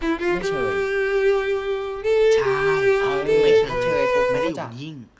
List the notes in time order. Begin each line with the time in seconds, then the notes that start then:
0.01 E4
0.19 F4
0.41 G4
2.03 A4
2.44 G4
3.26 A4
3.68 B4